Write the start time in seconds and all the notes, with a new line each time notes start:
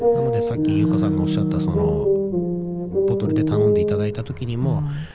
0.00 A#3
0.54 D#3
1.74 G#3
2.03 G3
2.32 F3
2.93 G3
3.23 D#3
3.51 G#3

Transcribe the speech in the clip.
なのでさっき優香さんがおっしゃったそのボトルで頼んでいただいた時にも、うん。